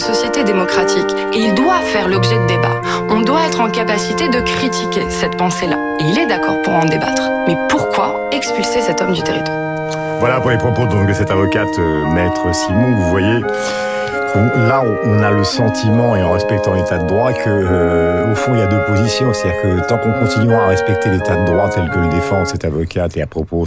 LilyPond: <<
  \new Staff \with { instrumentName = "trumpet" } { \time 4/4 \tempo 4 = 85 ais'2 dis''4 d''4 | c''1 | gis''4 g''2 f''4~ | f''4 g''2. |
ais''2 gis''4 fis''4 | f''4 dis''4 gis''2~ | gis''4 fis''4 f''4 dis''4 | f''4 g''4 gis''8 fis''8 f''4 | }
  \new Staff \with { instrumentName = "horn" } { \time 4/4 f'4 g'4. a'8 ais'4 | a'1 | ais'2 c''2 | ais'1~ |
ais'4 dis''2 c''4 | cis''8 c''8 ais'4 dis''8 cis''8 c''4 | cis''4 dis''4 cis''4 c''4 | cis''2 c''4 gis'4 | }
  \new Staff \with { instrumentName = "trombone" } { \time 4/4 d'2 dis'4 f'4~ | f'1~ | f'4 dis'2. | d'4 dis'2.~ |
dis'4 fis'4 dis'4 gis'4~ | gis'4 g'8 f'8 dis'2~ | dis'4 gis'2.~ | gis'4 ais'4 dis'4 cis'4 | }
  \new Staff \with { instrumentName = "tuba" } { \time 4/4 ais4 g4 c'4 ais,4 | f1 | d'4 dis'4 c'4 gis4 | ais4 dis2. |
dis'2 c'4 gis4 | cis'2 c'8 ais8 gis4 | ais4 c'4 cis'4 gis4 | cis'8 c'8 ais4 gis4 cis4 | }
>>